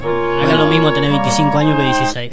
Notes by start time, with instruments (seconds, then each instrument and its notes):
0.00 bassoon A#3, clarinet F4, oboe C#5, flute G#5
1.07 bassoon G3, clarinet A#3, flute A#5
1.59 bassoon G#3, clarinet D#4, oboe C5, flute G#5
1.86 flute G5